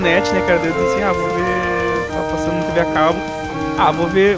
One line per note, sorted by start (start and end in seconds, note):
0.00 0.70 A#3
0.00 0.69 D4
0.00 0.67 A#4
0.00 1.39 F5
0.67 1.41 A3
0.67 1.03 C4
0.67 1.36 C5
1.03 2.07 F4
1.39 2.08 A#3
1.39 4.19 A#4
1.39 2.09 D5
2.07 2.77 D#3
2.07 3.47 D#4
2.07 4.18 G5
2.77 3.47 D#4
3.50 4.19 D#3
3.50 4.19 C#4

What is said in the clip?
net, né, cara? Daí eu disse assim, ah, vou ver. Tava passando no TV a cabo. Ah, vou ver.